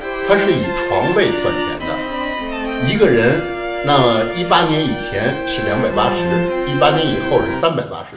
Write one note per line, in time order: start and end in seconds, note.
0.00 0.60 E4
0.00 0.60 G4
0.00 1.18 C5
0.00 0.59 G5
0.62 1.19 F4
0.62 1.79 F4
0.62 1.19 A5
1.18 1.77 D4
1.18 1.77 D5
1.18 1.78 A#5
1.77 2.36 C4
1.77 2.08 D#4
1.77 2.97 D#5
1.77 2.52 B5
2.10 2.37 D4
2.37 2.97 A3
2.37 2.96 C4
2.52 2.65 A5
2.65 2.94 G5
2.94 5.61 A#3
2.94 5.32 F4
2.94 5.31 D5
2.94 4.70 F5
4.72 5.90 G5
5.31 5.90 E4
5.31 7.35 C5
5.61 5.90 A3
5.90 6.17 G3
5.90 7.07 F4
5.90 6.49 A5
6.17 6.47 F3
6.47 7.06 C4
6.47 7.62 G5
7.07 7.62 C3
7.07 7.62 E4
7.35 7.62 A#4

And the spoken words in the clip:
它是以床位算钱的。一个人，那么一八年以前是两百八十，一八年以后是三百八十。